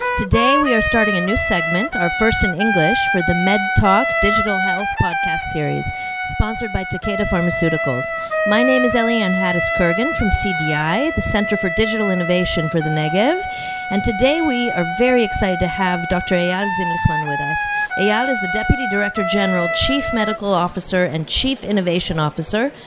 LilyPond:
\new Staff \with { instrumentName = "trumpet" } { \time 4/4 \tempo 4 = 94 b'8 cis''8 dis''4 e''4 fis''4 | g''4 fis''4 e''4 fis''8 g''16 a''16 | g''8 fis''2~ fis''8 e''4~ | e''4 dis''4 e''2 |
fis''4 e''2. | fis''1~ | fis''2 a''4 gis''4 | fis''2 e''2 | }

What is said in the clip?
Today we are starting a new segment, our first in English, for the Med Talk Digital Health podcast series, sponsored by Takeda Pharmaceuticals. My name is Eliane Hattis Kurgan from CDI, the Center for Digital Innovation for the Negev, and today we are very excited to have Dr. Eyal Zimlichman with us. Eyal is the Deputy Director General, Chief Medical Officer, and Chief Innovation Officer